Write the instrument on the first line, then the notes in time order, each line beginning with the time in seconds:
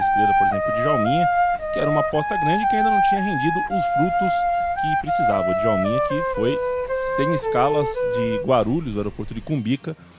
flute
0.00 G5
0.51 D#5
1.04 F5
1.58 D#5
2.13 G#5
2.63 G5
3.15 G#5
3.69 F5
4.75 G5
5.06 F5
5.31 E5
5.84 D5
6.08 C5
6.34 B4
6.88 C5
7.41 A4
7.94 B4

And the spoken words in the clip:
estrela, por exemplo, o Djalminha, que era uma aposta grande que ainda não tinha rendido os frutos que precisava. O Djalminha que foi sem escalas de Guarulhos, do aeroporto de Cumbica,